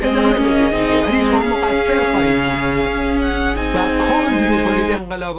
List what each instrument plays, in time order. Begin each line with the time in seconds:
0.00 cello G#3, viola C4, violin G#4 D#5
0.35 cello A#3, viola C#4
0.71 cello C4, viola D#4
1.05 cello G#3, viola C4
1.40 cello C#4, viola C#4, violin F5
2.15 cello C#3
2.85 cello C#4
3.21 violin F#5
3.55 cello C4, viola D#4, violin G#5
4.28 cello G#3, violin C5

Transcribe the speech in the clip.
ادامه بدید دیگه ولی شما مقصر خواهید بود. و کند می‌کنید انقلاب